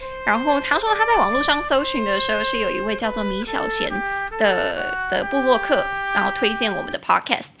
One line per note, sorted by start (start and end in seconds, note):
0.00 0.85 C5
0.85 1.72 D5
1.72 3.01 C5
3.01 3.45 B4
3.46 3.89 A4
3.89 4.30 G4
4.30 4.74 A4
4.74 5.18 F#4
5.21 6.94 G4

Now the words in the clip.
然后他说他在网络上搜寻的时候是有一位叫做米小贤 的的部落客，然后推荐我们的 podcast。